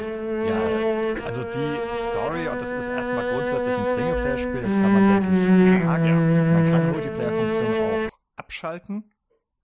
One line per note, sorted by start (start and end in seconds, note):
0.00 1.15 A3
1.18 2.32 A#3
2.32 4.63 B3
4.64 5.21 G3
5.21 5.79 F#3
5.79 6.94 E3
6.94 8.09 A3